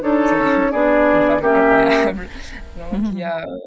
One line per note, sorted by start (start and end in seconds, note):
0.00 0.37 D4
0.00 0.71 D#4
0.00 0.71 A4
0.00 0.71 C#5
0.38 0.72 C#4
0.71 1.40 B3
0.71 1.41 D4
0.71 1.41 G#4
0.71 1.41 D5
1.40 2.11 A#3
1.40 2.12 C#4
1.40 2.12 G4
1.40 2.13 E5